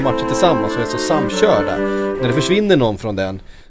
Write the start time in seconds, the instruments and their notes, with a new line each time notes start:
0.00 bassoon A3, cello C4, clarinet E4, flute C5
0.68 cello D4
0.88 cello D#4, clarinet F#4
1.10 bassoon G3, clarinet G4
1.27 bassoon F#3, cello D4, clarinet A4
1.72 bassoon G3, clarinet G4, flute B4
2.16 bassoon C3, cello E4, flute C5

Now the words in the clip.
matcher tillsammans och är så samkörda. När det försvinner någon från den